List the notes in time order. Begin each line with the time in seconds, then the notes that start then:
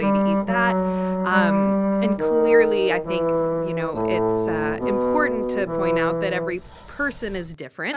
0.00 G3
0.47 F#3
1.30 G3
2.17 D#3
3.04 E3
3.92 A2
4.77 B2
5.65 E3